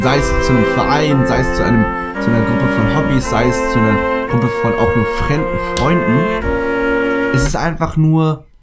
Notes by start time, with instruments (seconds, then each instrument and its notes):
0.00 bassoon E3, cello C4, violin G4, trumpet C5
1.05 bassoon F3, violin F4, trumpet A4
2.13 bassoon G3, cello C#4, trumpet A#4
3.21 bassoon A3, cello C4, trumpet C5
4.27 bassoon A#3, cello A#3, trumpet C#5
5.35 bassoon F3, trumpet C5
5.89 cello A3
6.41 bassoon A#2, cello C#4, trumpet A#4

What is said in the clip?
Sei es zu einem Verein, sei es zu einem zu einer Gruppe von Hobbys, sei es zu einer Gruppe von auch nur Fren Freunden. Es ist einfach nur,